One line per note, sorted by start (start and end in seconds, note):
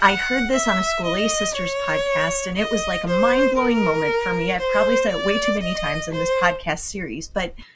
0.00 0.51 F#5
0.53 1.04 E5
1.04 1.53 D#5
1.53 2.54 C#5
2.55 3.06 D#5
3.07 3.55 C5
3.55 4.56 A#4
4.58 5.08 C5
5.08 5.59 D5
5.60 6.11 D#5
6.12 6.63 C5